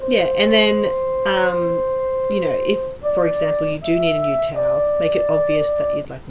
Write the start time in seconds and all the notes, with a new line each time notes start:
0.00 C5
3.02 D5
3.81 E5
4.55 D5